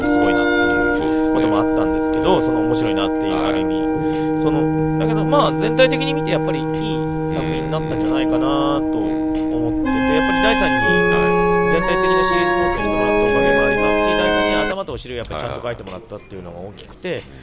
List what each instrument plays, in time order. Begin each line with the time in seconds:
0.00 tuba D4, horn F4, oboe A#4 F5
0.97 horn D#4, tuba D#4, oboe G5
3.95 tuba D#3
7.89 tuba D#4
9.82 tuba C4, oboe C5 G#5
10.81 tuba F3, horn G#4, oboe C#5
11.78 tuba F#3, horn F#4, oboe A#5
12.29 horn F4
12.77 tuba G#3, horn D#4, oboe G#5
13.30 horn C#4
13.74 horn D#4, oboe C5
14.24 oboe F#5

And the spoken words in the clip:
おすごいなっていううんそうですね。こともあったんですけど、その面白いなっていう、はい。ある意味、そのだけど、まあ、全体的に見てやっぱりいい作品になったんじゃないかなと 思ってて、やっぱり第3にはい。全体的なシリーズ構成をしてもらったおかげもありますし、第3に頭とお尻をやっぱりちゃんと書いてもらったっていうのが大きくて、